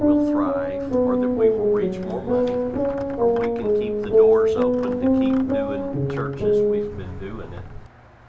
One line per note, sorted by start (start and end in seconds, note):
0.00 0.45 D4
0.45 0.90 C#4
0.91 1.36 B3
1.36 1.57 A3
1.57 1.79 G#3
1.79 2.25 F#3
2.27 2.72 B3
2.74 3.17 C#4
3.17 3.62 A#3
3.62 4.08 G#3
4.11 4.56 A3
4.56 5.01 B3
5.01 5.47 C4
5.48 5.93 C#4
5.93 6.39 C#3
6.40 6.86 G#3